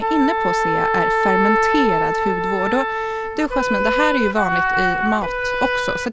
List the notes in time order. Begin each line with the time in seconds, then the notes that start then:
0.00 A4
3.50 B4
4.34 F#4
5.21 B4